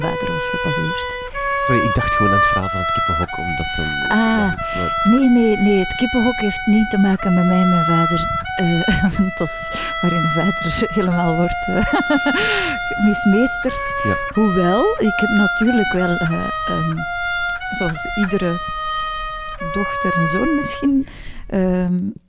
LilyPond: \new Staff \with { instrumentName = "oboe" } { \time 4/4 \tempo 4 = 92 b'2 cis''4 d''4 | e''4 fis''2 e''4 | fis''2. e''4~ | e''4 fis''4 e''2~ |
e''4 f''2.~ | f''4 cis''4 dis''4 f''4 | fis''8 f''8 dis''4 f''4 fis''8 f''8 | dis''2 cis''2 | }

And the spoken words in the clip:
vader was gebaseerd. Sorry, ik dacht gewoon aan het verhaal van het kippenhok, omdat dan... Ah, maar... nee, nee, nee. Het kippenhok heeft niet te maken met mij en mijn vader. Uh, dat is waarin een vader helemaal wordt uh, mismeesterd. Ja. Hoewel, ik heb natuurlijk wel, uh, um, zoals iedere dochter en zoon misschien... Um,